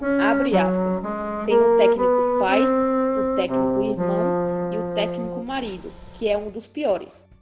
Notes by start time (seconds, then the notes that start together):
0.00 C#4
0.51 F#3
1.02 G#3
1.49 A#3
1.96 B3
2.48 C4
3.47 C3
3.96 F3